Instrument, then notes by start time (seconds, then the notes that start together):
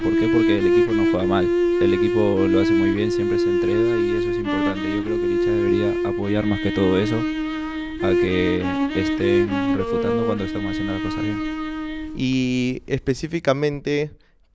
viola
0.00 E4
0.59 F4
0.89 E4
1.19 F4
2.36 E4
2.97 F4
4.44 D4
4.74 D#4
5.06 F4
6.22 D#4
7.99 F4
8.30 D#4
8.60 C#4
8.89 D#4
9.20 F4
9.48 C#4
9.77 A#3
10.37 D#4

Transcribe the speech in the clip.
¿Por qué? Porque el equipo no juega mal. El equipo lo hace muy bien, siempre se entrega y eso es importante. Yo creo que el hincha debería apoyar más que todo eso a que estén refutando cuando estamos haciendo las cosas bien. Y específicamente,